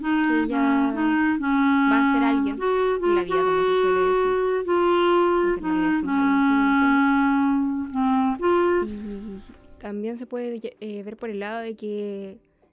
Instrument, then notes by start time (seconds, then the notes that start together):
clarinet
0.00 D#4
0.47 C#4
0.93 D#4
1.38 C#4
2.57 F#4
2.99 F4
3.28 F#4
4.64 F4
5.59 D#4
6.03 C#4
7.90 C4
8.38 F4